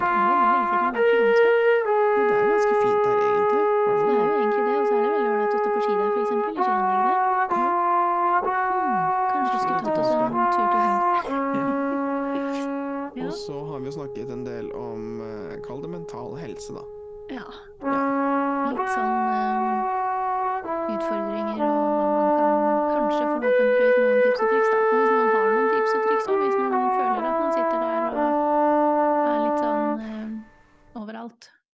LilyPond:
\new Staff \with { instrumentName = "trombone" } { \time 4/4 \tempo 4 = 64 f'4 ais'4 gis'2~ | gis'2. fis'4 | f'4 fis'4. dis'8 f'4 | cis'2 gis'2~ |
gis'2. cis'4 | fis'2 e'4 d'4~ | d'4 b'4 a'2 | g'8 fis'8 e'4 d'2 | }